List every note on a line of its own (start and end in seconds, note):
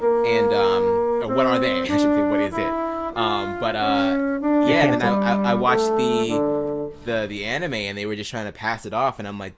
0.00 1.25 A#3
1.27 1.87 C4
1.87 2.50 D4
2.51 3.13 E4
3.14 3.76 F4
3.80 4.40 C#4
4.40 5.01 D4
5.01 5.64 G3
5.66 6.26 A3
6.26 6.89 D3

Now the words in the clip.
And um, or what are they? I shouldn't say what is it. Um, but uh, yeah, then I, I, I watched the the the anime and they were just trying to pass it off, and I'm like,